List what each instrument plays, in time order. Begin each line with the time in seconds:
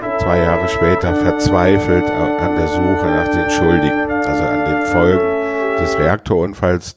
0.00 tuba C#4, trombone E4, horn A4, trumpet E5
1.03 trombone D4, tuba D4, trumpet F#5
3.06 trumpet G5
4.08 trumpet F5
5.10 tuba A3, trombone C#4, trumpet E5
5.60 horn G4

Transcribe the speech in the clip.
zwei Jahre später verzweifelt an der Suche nach den Schuldigen, also an den Folgen des Reaktorunfalls.